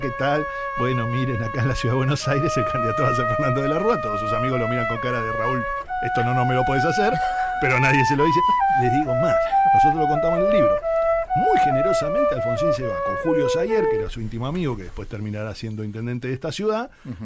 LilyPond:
\new Staff \with { instrumentName = "flute" } { \time 4/4 \tempo 4 = 136 cis''1~ | cis''4 dis''2.~ | dis''2~ dis''16 e''4 cis''8.~ | cis''4~ cis''16 fis''2~ fis''8.~ |
fis''4. a''4 b''4 g''8 | fis''8 e''4 g''4 fis''8 e''8 d''8~ | d''8 e''4 fis''4 e''8. d''8. | e''8 d''8 cis''4 b'4 a'4 | }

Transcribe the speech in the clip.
¿Qué tal? Bueno, miren, acá en la ciudad de Buenos Aires el candidato va a ser Fernando de la Rúa, todos sus amigos lo miran con cara de Raúl, esto no, no me lo puedes hacer, pero nadie se lo dice. Les digo más, nosotros lo contamos en el libro. Muy generosamente Alfonsín se va con Julio Sayer, que era su íntimo amigo, que después terminará siendo intendente de esta ciudad,